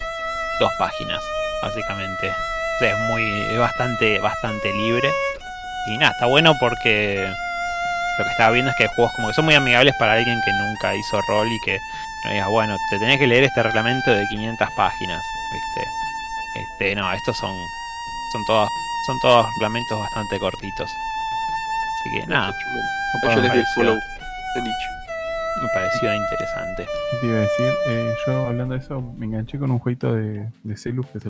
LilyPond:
\new Staff \with { instrumentName = "violin" } { \time 4/4 \tempo 4 = 67 e''4 dis''4 e''2~ | e''4 cis''4 fis''2 | f''2 fis''4 g''4 | ais''4 a''2 g''4 |
a''2. ais''4~ | ais''2. a''4~ | a''4 g''2 fis''4 | e''2 d''2 | }